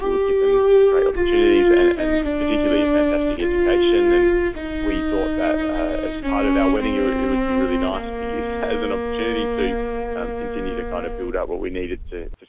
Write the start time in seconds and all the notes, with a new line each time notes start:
0.00 G4
1.15 F4
1.97 D#4
2.23 D4
3.41 F4
4.54 D#4
6.23 C#4
6.79 C4
7.92 A#3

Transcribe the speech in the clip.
we were given great opportunities and, and particularly a fantastic education. And we thought that uh, as part of our wedding, it, would- it would be really nice to use that as an opportunity to um, continue to kind of build up what we needed to, to